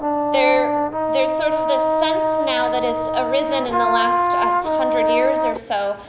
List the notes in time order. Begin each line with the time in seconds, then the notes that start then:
0.00 D4
0.91 D#4
3.72 F4
4.64 D#4